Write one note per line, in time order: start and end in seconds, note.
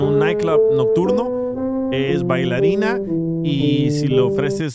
0.00 0.50 G#3
0.50 1.01 A3
1.05 1.55 B3
1.55 2.07 C4
2.08 2.57 F3
2.57 3.06 G3
3.06 3.58 E3
3.59 4.09 D3
4.09 4.61 G3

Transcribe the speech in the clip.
un nightclub nocturno, es bailarina y si le ofreces